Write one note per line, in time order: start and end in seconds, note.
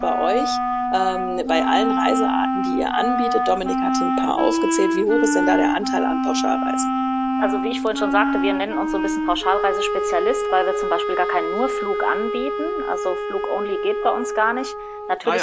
0.00 1.45 B3
1.45 2.88 C4
2.88 3.60 B3
3.62 4.34 C4
4.34 5.06 E4
5.06 5.78 D4
5.79 7.92 C4
7.92 8.64 C#4
8.67 9.39 D#4
9.40 15.18 G#4